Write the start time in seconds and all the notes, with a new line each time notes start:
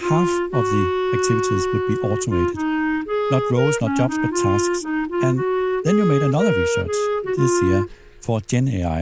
0.00 F4
0.49 F#4
2.28 F4
2.53 D#4
3.05 G#4
3.54 A#4
3.82 C#4
4.07 D#4
4.31 F4
4.81 D#4
5.09 F4
5.34 F#4
5.82 G#4
6.36 A#4
6.85 G#4
7.23 F#4
7.35 F4